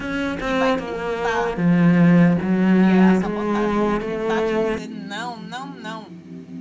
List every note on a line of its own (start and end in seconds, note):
0.00 0.38 C#4
0.40 0.78 C4
0.78 1.57 A#3
1.57 2.37 F3
2.41 3.21 F#3
3.22 4.00 G#3
4.00 4.78 A3